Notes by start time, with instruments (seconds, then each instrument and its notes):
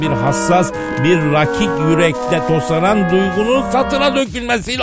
0.00 bassoon G3, clarinet E4, oboe A#4, flute D#5
0.69 bassoon G#3, clarinet D#4, oboe G#4, flute B4
1.40 bassoon A#3, clarinet C#4, oboe F#4, flute C#5
1.77 oboe E4
2.08 bassoon B3, clarinet B3, oboe D#4, flute D#5
2.80 bassoon F3, oboe G#4, flute C#5
3.51 bassoon G3, clarinet A#3, oboe A#4